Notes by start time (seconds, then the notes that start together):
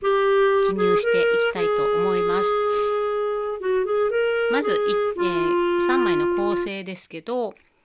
0.01 G4
0.75 G#4
1.02 A#4
1.55 G#4
3.60 F#4
3.85 G#4
4.10 A#4
4.61 G#4
5.15 F4